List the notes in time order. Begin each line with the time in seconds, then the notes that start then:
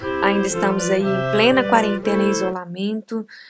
0.00 C4 E4 G4 C5
0.50 F3 F4 A4
0.75 B4 D5
0.99 C3 G4 C5 E5
1.49 G3 B4 D5
1.77 F4
2.01 A3 E4 A4 C5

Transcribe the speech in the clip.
Ainda estamos aí em plena quarentena e isolamento,